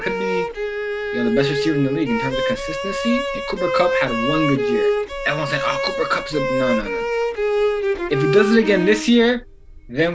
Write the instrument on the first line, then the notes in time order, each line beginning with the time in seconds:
violin
0.00 A#4
0.54 G#4
2.05 A#4
2.30 C5
2.55 C#5
3.56 C5
4.06 C#5
4.56 G#4
5.08 C#5
6.32 C5
6.84 A#4
7.35 G#4
7.82 G4
7.98 F4
8.09 G4
8.61 D#4